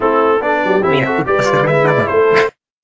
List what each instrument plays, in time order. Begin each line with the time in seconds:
0.00 tuba A3, trombone C4, horn E4, trumpet A4
0.41 tuba B3, trombone D4, horn A4, trumpet D5
0.65 horn G4
0.82 tuba C4, trombone E4, trumpet E5
1.05 trombone F#4, horn A4
1.25 tuba G3, trombone G4, horn B4, trumpet D5
1.44 trombone F4
1.66 tuba G#3, trombone E4, trumpet E5
1.87 trumpet D5
2.07 tuba A3, horn A4, trumpet C5